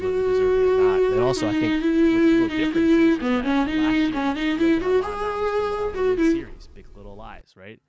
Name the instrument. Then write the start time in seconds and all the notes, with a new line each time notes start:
viola
0.00 F#4
1.36 D#4
1.81 E4
2.49 D#4
2.73 E4
3.21 B3
3.43 C#4
3.66 D#4
4.12 C#4
4.35 D#4
4.58 E4
4.80 F#4
5.02 G#4
5.94 F#4
6.17 E4